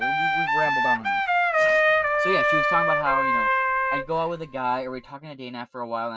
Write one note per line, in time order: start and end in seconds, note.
0.00 0.47 G5
0.47 0.98 A5
1.04 1.27 G5
1.27 1.53 F5
1.53 2.03 D#5
2.03 3.05 D5
3.05 4.07 C5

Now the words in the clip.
We, we we've rambled on enough. So yeah, she was talking about how you know I go out with a guy, or we're talking to Dana for a while, and